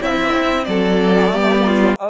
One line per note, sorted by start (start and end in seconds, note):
0.00 1.30 C4
0.00 0.66 C4
0.00 0.66 E4
0.00 0.64 E5
0.64 1.32 F#3
0.64 1.33 A4
0.64 1.95 D5
1.33 1.96 G3
1.33 1.96 B3
1.33 1.65 G4
1.65 1.96 F4